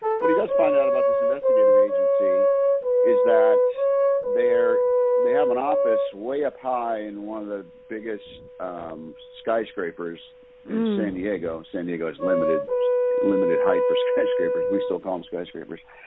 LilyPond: \new Staff \with { instrumentName = "horn" } { \time 4/4 \tempo 4 = 128 a'8 b'8 cis''2 c''4 | cis''2 b'2 | cis''4 b'2. | cis''4 b'2.~ |
b'1~ | b'1~ | b'2 cis''4 b'4~ | b'1 | }